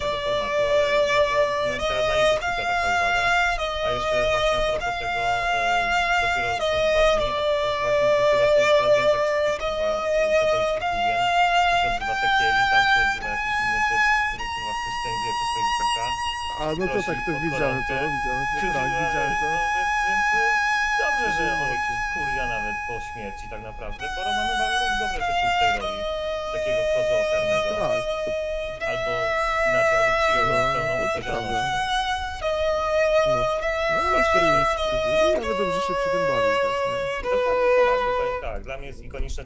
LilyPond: \new Staff \with { instrumentName = "violin" } { \time 4/4 \tempo 4 = 50 d''4. dis''8 f''4 dis''4 | f''4. dis''8 d''2 | dis''4 f''4 g''4 gis''4 | ais''2 gis''2~ |
gis''1 | fis''4 f''8 dis''2~ dis''8 | e''2 fis''4 dis''4 | e''4 dis''8 cis''4. b'4 | }